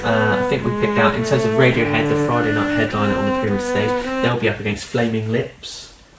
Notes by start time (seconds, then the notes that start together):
0.00 B3
0.60 G#3
1.14 A3
1.75 D3
2.32 D4
2.91 C4
3.47 B3
4.04 C4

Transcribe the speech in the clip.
Uh, I think we picked out, in terms of Radiohead, the Friday night headliner on the Pyramid stage. They'll be up against Flaming Lips.